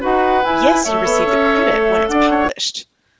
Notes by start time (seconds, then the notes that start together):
0.00 D#4 F#4 B4 F#5
0.43 E4 G#5
0.83 A3 A4 C#5 E5
1.03 B3
1.26 C#4
1.70 A3
2.07 D4 D5 F#5
2.30 C#5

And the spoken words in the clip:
Yes, you receive the credit when it's published,